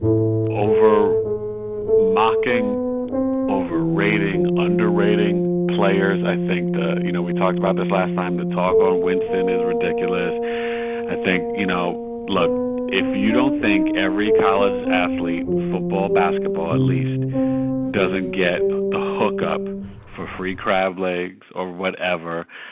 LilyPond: \new Staff \with { instrumentName = "tuba" } { \time 4/4 \tempo 4 = 97 a,4 a4 gis4 a4 | b4 c'4 e4 f4~ | f1~ | f2 a4 ais4~ |
ais1 | b4 c'8 d'8 dis'4 a8 b8 | c'4 f4 g4 c4 | c'4 fis4 g2 | }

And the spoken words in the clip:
over mocking overrating, underrating players. I think the you know we talked about this last time. The talk on Winston is ridiculous. I think you know look if you don't think every college athlete, football, basketball at least, doesn't get the hookup for free crab legs or whatever,